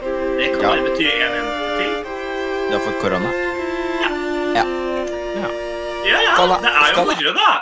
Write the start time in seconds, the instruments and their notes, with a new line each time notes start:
0.00 cello C4, viola E4, violin G4 C5
1.01 cello D4, viola A#4, violin D5 F5
1.55 viola G#4
2.03 cello E4, viola G4, violin C5 G5
3.05 cello F4, viola F4, violin A5
3.57 cello E4
4.07 cello D4, violin D5
4.60 cello C4
5.07 cello A#3, violin A#5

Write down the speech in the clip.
Det kan Ja. bare bety en eneste ting. Du har fått korona? Ja. Ja, ja. ja Det er jo moro, da.